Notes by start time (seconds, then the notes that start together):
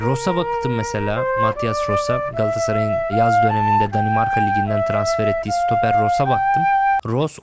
0.00 A#4
1.15 C5
1.54 D5
2.32 E5
3.10 F5
3.48 A5
3.91 G5
4.66 E5
5.46 F5
6.24 G5